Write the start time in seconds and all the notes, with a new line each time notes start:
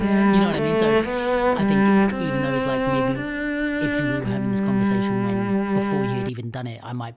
0.00 G3
0.56 A3
1.04 B3
1.57 G3
2.11 C4
3.15 D4
4.23 G3